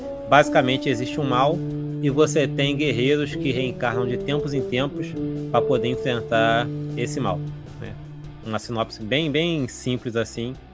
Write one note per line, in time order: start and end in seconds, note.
0.00 0.40 C#4
0.42 1.20 D4
1.20 3.30 D3
3.32 3.52 E3
3.52 3.91 F#3
3.91 4.30 G3
4.30 4.50 A3
4.52 4.71 G3
4.71 4.91 F#3
4.91 5.11 E3
5.12 5.51 D3
5.51 6.31 A3
6.31 7.51 D3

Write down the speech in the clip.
Basicamente existe um mal e você tem guerreiros que reencarnam de tempos em tempos para poder enfrentar esse mal. Né? Uma sinopse bem, bem simples assim,